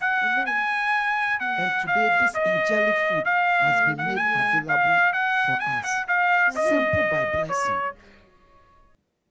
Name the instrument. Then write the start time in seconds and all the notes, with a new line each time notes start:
trumpet
0.00 F#5
0.45 G#5
1.39 F#5
1.87 F5
2.34 D#5
3.25 F5
3.97 F#5
4.16 G#5
4.68 F5
5.13 F#5
5.59 G#5
5.83 F#5
6.07 F5
6.55 D#5
7.48 C#5